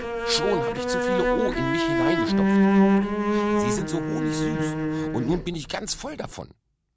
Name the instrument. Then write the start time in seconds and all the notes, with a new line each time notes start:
cello
0.00 A#3
0.76 B3
1.53 E4
2.28 G3
3.01 G#3
3.79 D#3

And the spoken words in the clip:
Schon habe ich zu viele O in mich hineingestopft. Sie sind so honigsüß, und nun bin ich ganz voll davon.